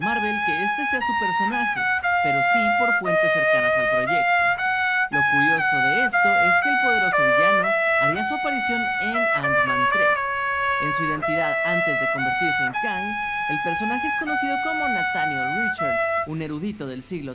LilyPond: \new Staff \with { instrumentName = "trumpet" } { \time 4/4 \tempo 4 = 118 gis''2 ais''4 gis''8 fis''8 | f''2 dis''2 | f''4 fis''4 gis''4 fis''4 | f''4 fis''4 d''4 e''4 |
fis''2 e''8 d''8 cis''8 d''8 | cis''2 e''2 | fis''4 gis''2. | fis''2. e''4 | }